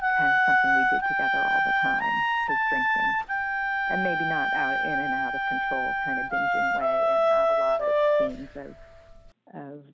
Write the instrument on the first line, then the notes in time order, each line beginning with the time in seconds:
clarinet
0.00 F#5
1.00 G5
1.99 A#5
2.47 A5
3.27 G5
6.30 F5
6.79 E5
7.79 D5